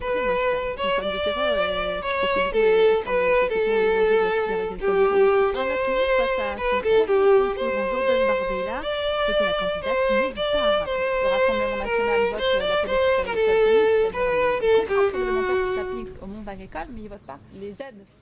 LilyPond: \new Staff \with { instrumentName = "violin" } { \time 4/4 \tempo 4 = 119 b'4. cis''8 d''2 | cis''4 a'4 b'4 a'4~ | a'4. g'4. c''4~ | c''4 b'8 a'8 g'4 c''4~ |
c''4. d''2 c''8~ | c''8 d''4 c''2 ais'8~ | ais'8 c''8 d''8 c''8. ais'16 a'4. | b'4 a'8 g'8 fis'2 | }